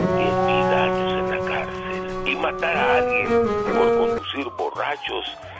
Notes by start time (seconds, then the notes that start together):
0.00 F#3
2.77 B3
3.26 A#3
3.44 G#3
3.71 A#3